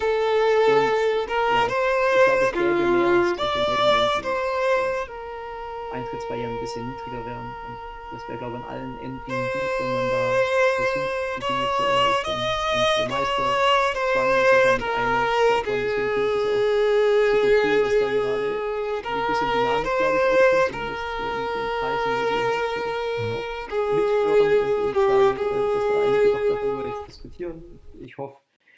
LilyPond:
\new Staff \with { instrumentName = "violin" } { \time 4/4 \tempo 4 = 71 a'4. ais'8 c''4 f'4 | d''4 c''4 ais'2~ | ais'2. c''4~ | c''4. cis''4 dis''4 cis''8~ |
cis''8 c''4 ais'4 gis'4.~ | gis'2~ gis'8 ais'4 c''8~ | c''8 ais'2.~ ais'8 | gis'4. g'8 gis'2 | }